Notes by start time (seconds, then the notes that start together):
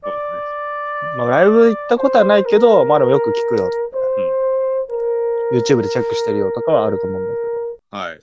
0.02 D5
1.97 C5
2.45 A#4
3.92 C5
4.89 A#4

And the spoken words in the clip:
そうだね。まあ、ライブ行ったことはないけど、まあでもよく聞くよ、みたいな。うん YouTube でチェックしてるよとかはあると思うんだけど。はい。